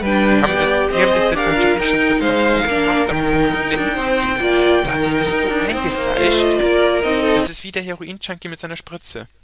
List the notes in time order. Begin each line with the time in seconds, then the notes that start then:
0.00 G3 D4 B4 G5
0.45 B3 G4 D5
0.90 C4 C5 D#5
1.11 G#4
1.33 D4 G4 A#4 F5
1.56 F4
1.78 D#4 G5
2.20 G#3 C5 F5
2.62 A#3 A#4
2.69 D4
3.07 D#3 D#4 G5
3.53 D#4
3.76 D4
3.94 C4 C5
4.39 A#3 F4 D5
4.83 D#3 D#4 A#4
5.29 D#4
5.48 D4
5.72 C4 C5
5.94 A#3
6.14 A3 F4 F5
6.37 D#5
6.58 A#3 A#4 D5
7.02 C4 D#4 D#5
7.21 A4